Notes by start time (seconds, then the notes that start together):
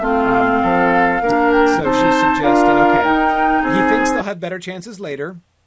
0.00 A3 C4 F4 F5
0.62 F3 A4
1.21 A#3 D4 A#4
1.51 G5
1.81 C4 D#4 C5 A5
2.40 D4 F4 A#4 F5
3.02 D#4 G5
3.62 C4 G#4 G#5